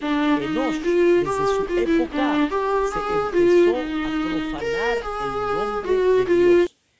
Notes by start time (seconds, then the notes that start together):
0.01 D4
0.41 D#4
0.84 F4
1.25 G4
1.68 F4
1.85 E4
2.12 D4
2.50 G4
2.91 G#4
3.32 F4
3.74 D#4
4.60 A#4
5.02 G#4
5.84 F#4
6.26 F4